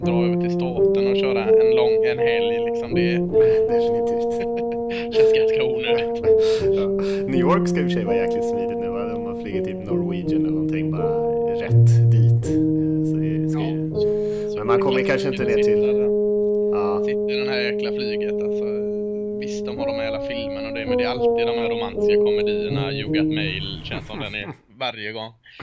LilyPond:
\new Staff \with { instrumentName = "tuba" } { \time 4/4 \tempo 4 = 82 f4 g4 a4 ais4 | f8 a8 ais2 a4 | ais8 a8 g4 f4 ais4~ | ais4 fis8 f8 dis4 ais4 |
ais,4 dis2 gis4 | g4 gis2.~ | gis2. cis'4~ | cis'8 b8 ais4 gis4 cis8 dis8 | }